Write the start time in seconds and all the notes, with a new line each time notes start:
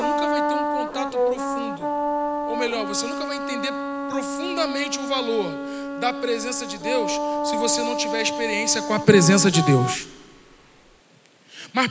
0.00 D4
0.92 C#4
1.11 B3
1.34 C#4
1.79 D4
2.73 C#4
6.80 D4
9.07 C#4
9.52 F#4